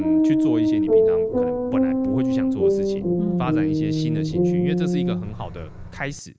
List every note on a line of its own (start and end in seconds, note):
0.00 0.86 D#4
0.87 1.30 A3
1.32 1.71 B3
1.71 2.57 C4
2.58 3.01 G3
3.03 3.43 F3
3.43 4.29 D#3
4.33 5.19 F3